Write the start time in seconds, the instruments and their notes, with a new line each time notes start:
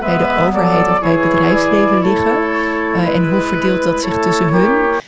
0.00 bassoon G#3, clarinet B3, oboe B4, flute E5
0.51 bassoon F#3, oboe A4, flute D5
1.00 bassoon E3, clarinet E4, oboe G#4, flute C#5
1.53 flute D5
2.01 bassoon A3, oboe A4, flute C#5
3.01 bassoon G#3, oboe B4, flute B4
4.02 bassoon A3, oboe A4, flute C#5
4.51 bassoon A#3, oboe G4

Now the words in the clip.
bij de overheid of bij het bedrijfsleven liggen? Eh, en hoe verdeelt dat zich tussen hun?